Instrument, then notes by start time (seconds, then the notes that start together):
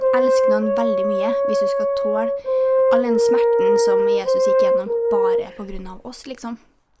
horn
0.00 C5
0.60 C#5
2.44 C5
3.05 A#4
4.24 C5
4.86 A#4